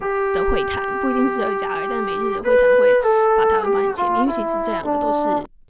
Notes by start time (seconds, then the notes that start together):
0.00 G4
2.44 B4
3.03 A4
3.63 G4
3.96 F4
4.26 E4
4.83 D4